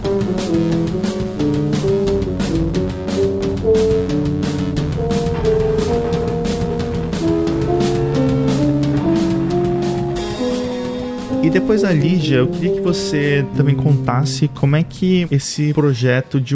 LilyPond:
\new Staff \with { instrumentName = "tuba" } { \time 4/4 \tempo 4 = 133 g8 fis8 e4 fis4 d4 | g4 fis8 e8 fis4 g4 | a4 d2 ais4 | a4 ais2. |
e'4 f'4 c'4 d'4 | e'4 f'2 b4~ | b4 c'4 g8 f8 dis8 f8 | g2 c2 | }